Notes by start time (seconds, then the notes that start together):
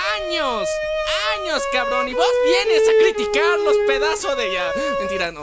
0.00 D#5
1.56 C#5
2.11 B4
2.64 A4
3.14 G#4
4.22 C#5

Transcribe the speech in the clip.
Años. Años, cabrón, y vos vienes a criticarlos, pedazo de ya. Mentira, no.